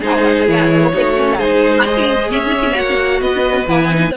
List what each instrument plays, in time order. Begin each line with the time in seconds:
0.00 cello G#3, viola D#4, violin G#4 C5
0.46 cello E3, viola E4, violin C#5
0.92 cello A3, viola D#4, violin F#4
1.15 viola C#4
1.36 cello G#3, viola D#4, violin G#4 C5
1.83 viola G#4, violin C5 D#5
2.29 cello C#4, violin C#5 E5
2.74 cello A#3, viola F#4, violin F#5
3.20 cello B3, violin B4 D#5
3.67 cello E3, viola E4, violin G#5
3.90 viola D#4